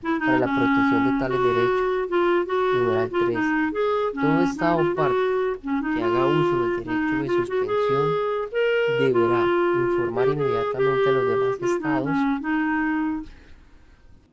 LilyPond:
\new Staff \with { instrumentName = "clarinet" } { \time 4/4 \tempo 4 = 145 e'8 dis'8 cis'2 fis'4~ | fis'4 f'4 fis'4. f'8 | dis'4 gis'4 cis'4 dis'8 f'8 | fis'4. cis'8 dis'8 f'4.~ |
f'8 dis'4 f'8 fis'8 gis'4.~ | gis'8 ais'4. f'2~ | f'8 g'8 gis'4 g'2 | f'8 dis'8 cis'4 dis'2 | }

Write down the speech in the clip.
para la protección de tales derechos. Numeral 3. Todo Estado parte que haga uso del derecho de suspensión deberá informar inmediatamente a los demás estados